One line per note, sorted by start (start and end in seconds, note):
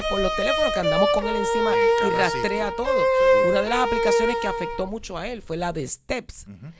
0.00 0.82 D#5
0.82 1.21 D5
1.21 2.84 A#4
2.84 3.65 C5
3.65 4.87 A#4